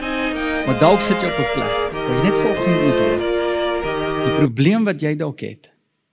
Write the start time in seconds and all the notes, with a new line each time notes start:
0.00 C4 D#4 D#5 G#5
0.32 A#3 G5
0.64 G#3 C5 F5
1.26 A#3 A#4 D5
1.60 G#4
1.91 D#3 G4 A#4 D#5
2.54 A3 F4 C5
3.17 A#3 A#4 D5
3.83 D#3 G4 D#5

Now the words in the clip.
Maar dalk sit jy op 'n plek waar jy net vanoggend moet hoor. Die probleem wat jy dalk het.